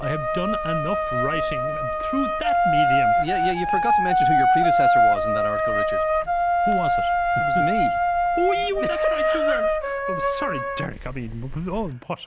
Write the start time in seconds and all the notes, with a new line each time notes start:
0.00 D#5
2.42 F5
3.25 F#5
3.54 G#5
4.08 F#5
4.63 F5
5.14 D#5
6.26 F5
8.72 D#5
9.81 C#5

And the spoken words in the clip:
I have done enough writing through that medium. Yeah, yeah, you forgot to mention who your predecessor was in that article, Richard. Who was it? It was me. Oh, you, that's right, you were. Oh, sorry, Derek. I mean, oh, what?